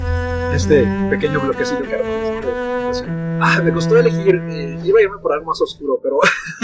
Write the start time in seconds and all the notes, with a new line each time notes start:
0.00 B3
0.60 G3
1.22 C4
1.53 B3
1.85 A3
2.42 B3
3.06 E3